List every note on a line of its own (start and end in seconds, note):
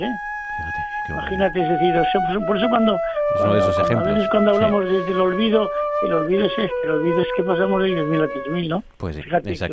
0.00 1.55 G#5
1.55 2.34 F#5
2.38 3.14 E5
3.14 3.92 D5
3.92 4.70 E5
4.70 5.49 C#5
5.50 6.29 D5
6.30 6.68 C#5
6.68 7.86 B4
7.86 8.65 C#5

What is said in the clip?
¿eh? Fíjate. Imagínate, es decir, por eso cuando, cuando, hablamos del olvido, el olvido es este, el olvido es que pasamos de 10.000 a 3.000, ¿no? Pues Fíjate, el